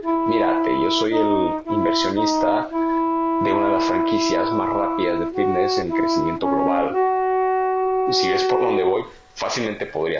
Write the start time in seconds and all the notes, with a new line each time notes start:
0.00 E4
1.07 D#4
1.62 E4
2.13 D#4
2.67 E4
5.31 F#4
5.86 E4
6.37 C#4
6.90 F#4